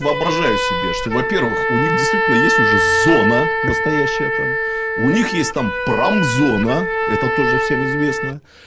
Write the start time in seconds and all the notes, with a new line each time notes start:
0.00 B4
1.09 A4
5.55 B4
6.66 A4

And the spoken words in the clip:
воображаю себе, что, во-первых, у них действительно есть уже зона настоящая там. У них есть там промзона, это тоже всем известно.